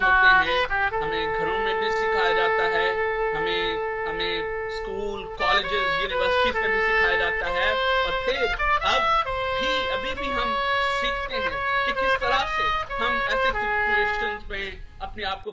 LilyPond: \new Staff \with { instrumentName = "oboe" } { \time 4/4 \tempo 4 = 133 fis'4 b'8 g'8 a'2~ | a'1~ | a'1 | d''8 cis''4 b'4 a'4.~ |
a'8 c''2 f''8 d''8 e''8~ | e''8 c''2 cis''4.~ | cis''4 c''8 cis''4 c''8 cis''8 dis''8~ | dis''8 cis''4 c''8 gis'2 | }